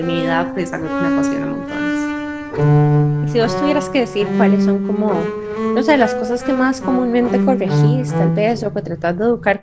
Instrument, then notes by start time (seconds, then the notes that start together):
double bass
0.00 C4
0.84 C#4
1.68 D4
2.57 D3
3.44 F#3
4.24 G3
5.13 G#3
5.55 A3
5.97 B3
6.40 C4
6.80 F#3
7.26 G3
7.68 D3
8.10 E3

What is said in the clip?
de mi vida, pues es algo que me apasiona montones. Y si vos tuvieras que decir cuáles son como, no sé, las cosas que más comúnmente corregís, tal vez, o que tratas de educar